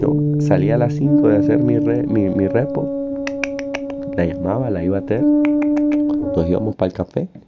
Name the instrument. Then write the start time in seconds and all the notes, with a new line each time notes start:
tuba
0.00 D3
1.04 D4
2.06 C#4
5.17 D4
6.22 C#4